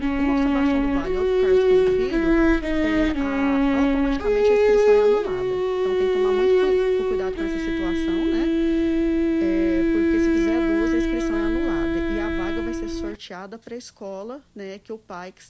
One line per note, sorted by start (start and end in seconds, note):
0.00 1.04 C#4
1.04 2.09 F#4
2.11 2.62 E4
2.62 3.14 D#4
3.14 4.19 C#4
4.19 5.23 G#4
5.23 7.34 F#4
7.35 13.14 E4